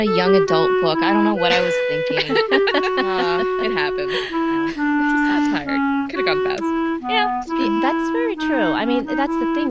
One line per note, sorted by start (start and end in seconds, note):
0.04 0.24 A4
0.24 0.46 G4
0.46 0.91 F#4
0.91 1.34 E4
1.34 2.24 B4
2.28 2.48 A4
2.48 2.69 G4
2.69 4.27 F#4
4.29 4.74 E4
4.74 5.62 D4
5.62 6.08 C#4
6.12 6.56 F#4
6.56 6.99 E4
6.99 7.44 B3
7.46 8.34 E4
8.34 8.79 D#4
8.79 9.01 C#4
9.03 9.24 D#4
9.24 9.70 E4